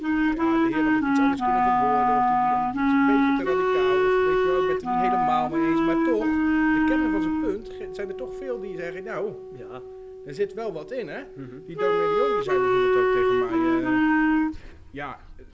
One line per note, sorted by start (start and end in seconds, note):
0.00 0.34 D#4
0.36 0.70 E4
0.70 1.01 D#4
1.01 1.35 C#4
1.38 2.73 B3
2.73 3.42 C#4
3.43 4.79 F#4
4.82 5.49 B3
5.49 6.17 E4
6.17 7.52 D#4
7.52 11.75 F#4
11.75 12.43 G#4
12.46 13.48 F#4
13.48 13.82 E4
13.82 14.50 D#4